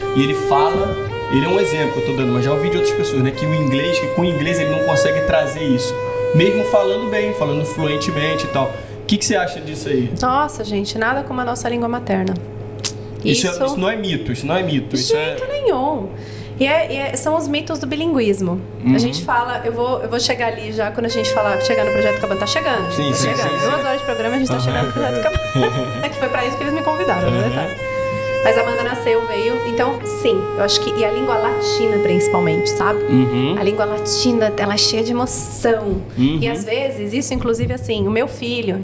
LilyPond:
\new Staff \with { instrumentName = "violin" } { \time 4/4 \tempo 4 = 54 g'4 ais'4 gis'4 c''4 | cis''4 b'2 cis''4 | gis'1~ | gis'1~ |
gis'2. c''4 | cis''2 dis''4. cis''8~ | cis''4 c''4 ais'4 gis'4~ | gis'1 | }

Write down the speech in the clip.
E ele fala, ele é um exemplo que eu tô dando, mas já ouvi de outras pessoas, né? Que o inglês, que com o inglês ele não consegue trazer isso. Mesmo falando bem, falando fluentemente e tal. O que, que você acha disso aí? Nossa, gente, nada como a nossa língua materna. Isso, é- isso não é mito, isso não é mito. Isso é... jeito nenhum. E, é- e é- são os mitos do bilinguismo. Uhum. A gente fala, eu vou, eu vou chegar ali já quando a gente falar chegar no Projeto Cabana, tá chegando. Sim, tá sim, chegando. sim, Duas horas de programa a gente tá chegando no Projeto Cabana. que foi pra isso que eles me convidaram, no detalhe. Mas a Amanda nasceu, veio. Então, sim, eu acho que. E a língua latina, principalmente, sabe? Uhum. A língua latina, ela é cheia de emoção. E às vezes, isso, inclusive, assim, o meu filho.